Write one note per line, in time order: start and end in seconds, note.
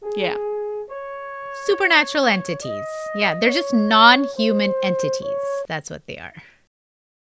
0.02 0.88 G#4
0.88 2.61 C#5
2.61 3.46 D#5
3.46 4.33 C#5
4.36 5.21 C5
5.21 5.64 C#5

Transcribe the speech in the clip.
Yeah supernatural entities. Yeah they're just non-human entities. That's what they are.